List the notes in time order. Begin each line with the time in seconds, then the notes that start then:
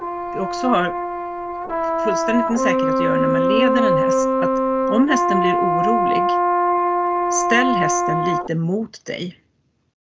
0.00 F4
1.68 E4
2.54 C4
5.06 F4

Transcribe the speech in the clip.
det också har fullständigt med säkerhet att göra när man leder en häst. Att om hästen blir orolig, ställ hästen lite mot dig.